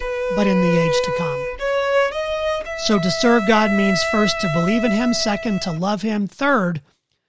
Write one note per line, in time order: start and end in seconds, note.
0.00 1.56 B4
1.59 2.11 C#5
2.11 2.64 D#5
2.65 5.79 E5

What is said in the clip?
but in the age to come. So to serve God means first to believe in Him, second, to love Him, third,